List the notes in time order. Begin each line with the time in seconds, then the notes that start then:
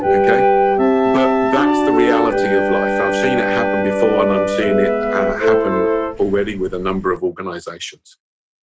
0.00 G3 G4 B4 G5
0.77 C4 E5 A5
1.54 D4 F#4 D5
1.91 A4
2.28 G3 D4 B4 G5
3.86 D5
4.60 G#3 B3 E5
5.37 A3 E4 A4 C5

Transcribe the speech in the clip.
Okay, but that's the reality of life. I've seen it happen before, and I'm seeing it uh, happen already with a number of organisations.